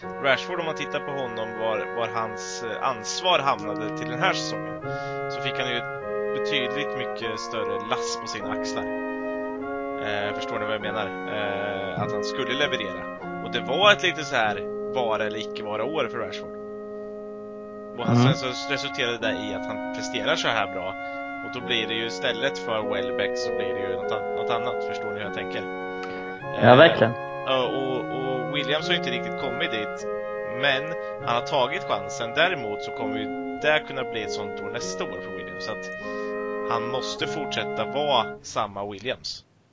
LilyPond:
<<
  \new Staff \with { instrumentName = "trumpet" } { \time 4/4 \tempo 4 = 50 cis''2. dis''4 | f''4 dis''4 cis''4 dis''4 | f''4 fis''4 dis''4 f''4 | dis''2. f''4 |
fis''4 f''4 fis''4 dis''4 | f''4 fis''4 gis''4 fis''4 | f''4 dis''4 f''2~ | f''4 dis''2 f''4 | }
  \new Staff \with { instrumentName = "horn" } { \time 4/4 ais'2.~ ais'8 c''8 | cis''4 c''4 ais'4 gis'4~ | gis'4 ais'4 gis'2~ | gis'1~ |
gis'2 ais'4 fis'4 | gis'4 ais'4 cis''4. c''8 | cis''4 c''4 cis''4 gis'4 | ais'2 gis'2 | }
  \new Staff \with { instrumentName = "trombone" } { \time 4/4 fis'1 | gis'4. fis'8 f'4 dis'4 | cis'8 c'8 cis'4 c'4 cis'4 | c'2. cis'4 |
dis'4 cis'2 b4~ | b4 cis'4 f'4 fis'4 | gis'2. cis'4~ | cis'2 c'4 gis4 | }
  \new Staff \with { instrumentName = "tuba" } { \time 4/4 fis2. dis4 | cis4 gis4 ais4 c'4 | cis'4 fis4 gis8 fis8 f8 cis8 | gis2. cis'4 |
c'4 cis'4 fis4 b8 ais8 | gis4 fis4 cis4 dis4 | f8 fis8 gis4 cis4 cis'8 c'8 | ais8 gis8 fis4 gis4 cis4 | }
>>